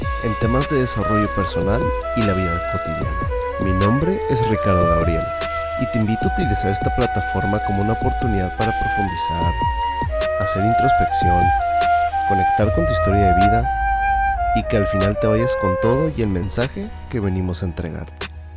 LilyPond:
\new Staff \with { instrumentName = "flute" } { \time 4/4 \tempo 4 = 119 cis''2 dis''8 cis''8 b'4 | e''2 cis''8 b'8 cis''4 | a'4 d''4 e''2 | fis''1~ |
fis''4 g''4 ais''2 | dis''4 f''4 g''4 f''4 | g''4 dis''4 f''4 g''4~ | g''8 f''8 dis''4 d''8 c''4. | }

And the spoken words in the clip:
en temas de desarrollo personal y la vida cotidiana. Mi nombre es Ricardo Gabriel y te invito a utilizar esta plataforma como una oportunidad para profundizar, hacer introspección, conectar con tu historia de vida y que al final te vayas con todo y el mensaje que venimos a entregarte.